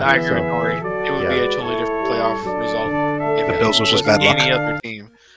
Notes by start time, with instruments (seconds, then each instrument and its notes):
0.00 tuba E3, horn B3, flute G#4, trumpet E5
0.80 tuba F#3, horn F#4, flute A4, trumpet D5
1.22 tuba G#3, flute B4
1.60 tuba A3, horn E4, flute A4, trumpet C#5
2.00 tuba G3
2.42 tuba F#3, horn D4, trumpet D5
2.84 tuba D3
3.19 tuba A3, trumpet E5
3.63 horn C#4
4.03 tuba D3, horn D4, trumpet F5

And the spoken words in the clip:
yeah, I agree with so- Nori. It would yeah. be a totally different playoff result if The it Bills was just bad luck. any other team.